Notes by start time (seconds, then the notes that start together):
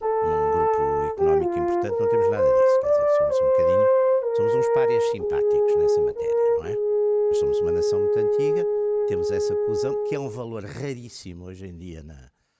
0.01 A4
1.18 G4
1.40 F4
1.88 A#4
2.35 C5
2.82 D5
3.29 C5
4.22 A#4
5.18 G#4
6.15 A#4
6.64 G#4